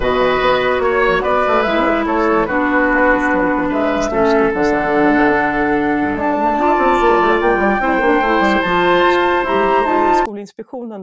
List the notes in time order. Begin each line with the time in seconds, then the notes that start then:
0.00 B2 F#4 B4 D#5
0.40 B3
0.79 A#3 C#5
1.22 B3 B4 D5
1.47 A3
1.62 G#3 E4 E5
2.06 A3 A4 C#5
2.45 B3 D4 F#4 B4
3.68 G#3 B4 E5
4.10 A3 C#4 A4
4.53 D3 D4 F#5
6.15 D4 A5
6.58 F4 D5
6.78 C4
7.00 A#3
7.20 A3
7.40 A#3 G5
7.57 G3
7.80 C4 E4 C5
8.00 A#3 D4
8.21 A3 E4
8.39 G3
8.61 F3 F4 A5
9.06 F4
9.43 E4 G4 A#5
9.85 D#4 F4 A5